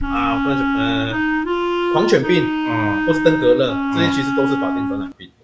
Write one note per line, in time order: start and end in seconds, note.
0.01 1.10 C#4
1.10 1.44 D#4
1.44 2.18 F4
2.21 3.64 D#4
3.64 5.10 C#4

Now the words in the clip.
啊，或者什呃，狂犬病，嗯，或是登革热，这些其实都是法定传染病。